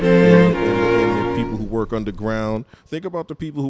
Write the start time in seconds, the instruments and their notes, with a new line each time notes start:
0.00 cello F3, viola C4, violin A4 C5
0.29 viola C#4
0.39 viola D#4
0.51 cello A#2, viola C#4, violin F4 A#4